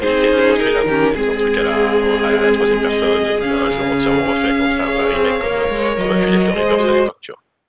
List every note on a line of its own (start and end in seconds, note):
0.00 0.30 C4
0.00 0.87 D#4
0.00 0.85 G#4
0.00 0.57 C5
0.30 0.58 C#4
0.57 0.85 D#4
0.57 1.14 A#4
0.85 1.14 D#3
0.85 1.14 C#4
0.85 1.12 G4
1.12 3.42 G#3
1.12 3.41 C4
1.12 4.80 G#4
1.12 2.84 G#4
2.87 3.40 D#5
3.40 3.70 C#4
3.40 4.83 C#4
3.40 5.95 F5
3.70 4.26 C#3
4.27 5.11 C#4
4.82 5.40 G#4
4.82 6.52 C#5
5.11 5.40 C4
5.40 5.68 A#3
5.40 6.53 A#4
5.69 5.96 G#3
5.96 6.53 F#3
5.96 7.09 D#5
6.53 7.09 G#3
6.53 6.79 G#4
6.53 7.09 C5
6.79 7.07 F#4